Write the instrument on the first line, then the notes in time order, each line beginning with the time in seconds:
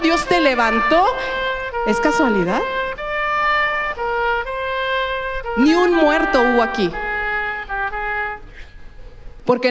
oboe
0.00 D5
0.25 C5
0.53 D5
1.04 C5
1.72 A#4
2.46 C5
2.97 D5
3.96 A#4
4.45 C5
5.44 A#4
5.66 G#4
5.91 G4
6.92 G#4
7.68 G4
7.91 G#4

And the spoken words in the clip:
Dios te levantó. ¿Es casualidad? Ni un muerto hubo aquí. Porque